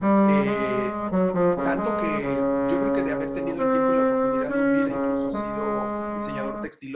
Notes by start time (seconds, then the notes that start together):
0.01 G3
0.44 G#3
1.11 F#3
1.33 F3
1.56 C#3
1.76 G#3
2.21 C#3
3.57 C4
4.48 C#4
4.88 C#3
5.32 G#3